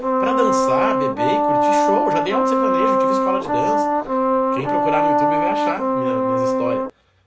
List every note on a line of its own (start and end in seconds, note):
0.00 1.15 C4
1.15 2.28 D4
2.28 3.44 C4
3.47 4.04 D4
4.05 4.63 C4
4.65 5.76 D4
5.76 6.90 C4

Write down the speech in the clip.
pra, dançar, beber e curtir show. Já dei aula de sertanejo, tive escola de dança. Quem procurar no YouTube vai achar minha, minhas histórias.